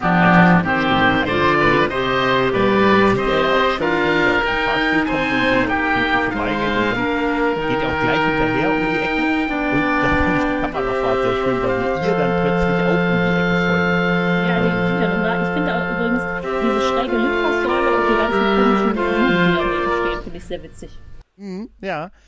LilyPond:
<<
  \new Staff \with { instrumentName = "oboe" } { \time 4/4 \tempo 4 = 95 g'4 c''4 d''4 dis''4 | d''4 dis''4 f''4 g''4 | gis''4 g''4 f''2 | g''1~ |
g''4 e''4. f''4.~ | f''1~ | f''2 e''4 f''4 | d''4 e''4 f''4 d''4 | }
  \new Staff \with { instrumentName = "oboe" } { \time 4/4 d'4 g'4 c''8 b'8 c''4 | b'4 c''4 ais'2 | c''4 g'4 c''4 ais'4~ | ais'2. d''4~ |
d''4 c''2.~ | c''1~ | c''1 | ais'2 c''4. ais'8 | }
  \new Staff \with { instrumentName = "clarinet" } { \time 4/4 b4 c'4 f'4 g'4~ | g'2 f'4 dis'4~ | dis'2. d'4 | dis'2. d'4~ |
d'4 g'2 a'4~ | a'1~ | a'2 g'4 f'4~ | f'4 g'4 f'2 | }
  \new Staff \with { instrumentName = "cello" } { \time 4/4 f4 dis4 d4 c4 | g4 c'4 d'4 dis'4 | c'4 ais4 gis4 ais4 | dis2 dis'4 b4~ |
b4 c'2 f4~ | f1~ | f2 c'4 a4 | ais8 a8 g4 a8 f8 ais4 | }
>>